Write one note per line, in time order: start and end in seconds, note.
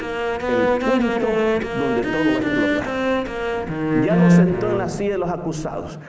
0.00 0.40 A#3
0.40 0.81 B3
0.81 1.01 C4
1.01 1.20 A#3
1.20 1.61 A3
1.62 2.03 A#3
2.03 2.42 D#4
2.42 2.83 D4
2.85 3.25 C4
3.26 3.67 A#3
3.68 4.09 D#3
4.09 4.50 F3
4.50 4.91 A#2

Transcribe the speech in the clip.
el punto donde todo va a explotar. Ya lo sentó en la silla de los acusados.